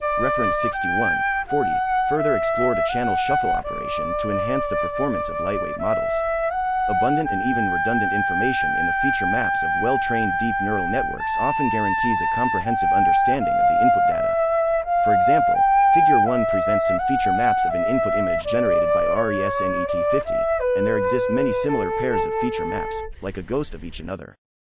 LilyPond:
\new Staff \with { instrumentName = "flute" } { \time 4/4 \tempo 4 = 83 d''4 g''4 fis''4 e''4 | fis''4 d''2. | e''4 fis''4 g''2~ | g''2.~ g''8 a''8~ |
a''4. g''4 f''4 e''8~ | e''8 f''4 g''4 e''4 fis''8~ | fis''8 e''4 d''4 cis''4 d''8 | e''8 b'4. a'2 | }